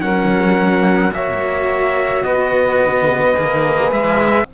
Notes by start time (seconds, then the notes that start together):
0.00 F#3 C#4 A#4 F#5
1.10 A#3 F#4 C#5 E5
2.23 B3 B4 D#5
3.36 A#3 G#4
3.91 G#3 E5